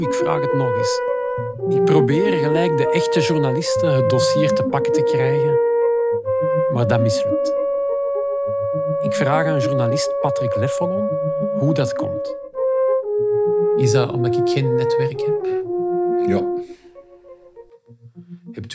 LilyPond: \new Staff \with { instrumentName = "horn" } { \time 4/4 \tempo 4 = 115 b'2. g'4 | ais'2. c''4~ | c''4 ais'2. | c''4 cis''2.~ |
cis''1~ | cis''1 | c''4 gis'2 f'4 | ais'4 gis'8 fis'8 f'2 | }